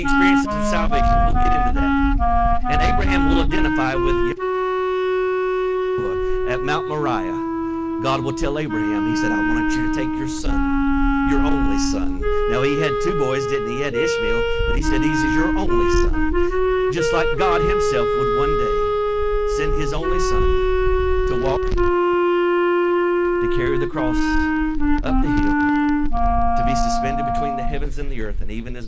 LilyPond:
\new Staff \with { instrumentName = "clarinet" } { \time 4/4 \tempo 4 = 69 cis'8 gis8 ais8 b8 cis'8 ais8 b8 cis'8 | dis'8 f'8 fis'2. | e'2 dis'2 | cis'2 gis'2 |
ais'4 dis'4 f'8 dis'16 f'16 fis'8 ais'8 | gis'2. fis'4~ | fis'4 f'2~ f'8 dis'8~ | dis'8 d'16 c'16 d'4 ais2 | }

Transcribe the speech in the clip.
experiences of salvation. We'll get into that. And Abraham will identify with Jehovah at Mount Moriah. God will tell Abraham, He said, I want you to take your son your only son. Now, he had two boys, didn't he? He had Ishmael, but he said, He's your only son. Just like God himself would one day send his only son to walk, to carry the cross up the hill, to be suspended between the heavens and the earth, and even as